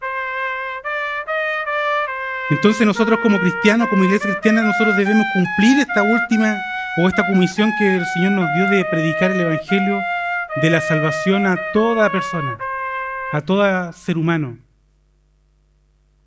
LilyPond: \new Staff \with { instrumentName = "trumpet" } { \time 4/4 \tempo 4 = 143 c''2 d''4 dis''4 | d''4 c''2 ais'4~ | ais'4 c''4 d''8 dis''8 f''4 | g''4 gis''4 f''4 fis''4~ |
fis''4 f''8 fis''8 gis''4 fis''4 | f''4 dis''2 f''4~ | f''4 dis''2 f''8 dis''8 | cis''2 c''2 | }